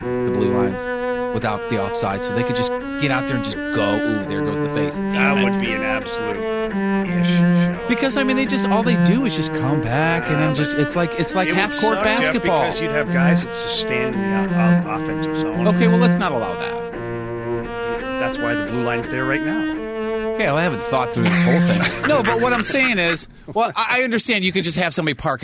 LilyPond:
\new Staff \with { instrumentName = "cello" } { \time 4/4 \tempo 4 = 85 b,4 b4 ais4 b4 | cis'4 d'4 d4 g4 | c'8 ais8 a8 g8 f4 ais8 gis8 | g8 f8 dis4 ais8 c'8 d'8 ais8 |
dis'8 d'8 c'8 ais8 a8 f8 ais8 a8 | g8 f8 dis4 f4 ais4 | ais,4 ais8 c'8 d'8 ais8 dis'4 | a4 ais4 f4 ais,4 | }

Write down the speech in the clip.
the blue lines, without the offside, so they could just get out there and just go? Ooh, there goes the face. Damn that it. would be an absolute ish show. because I mean they just all they do is just come back and then just it's like it's like It half court suck, Jeff, basketball. because you'd have guys that just stand in the uh, offensive zone. okay, well let's not allow that. well, you, that's why the blue line's there right now. Okay, well, I haven't thought through this whole thing. no, but what I'm saying is, well, I understand you could just have somebody park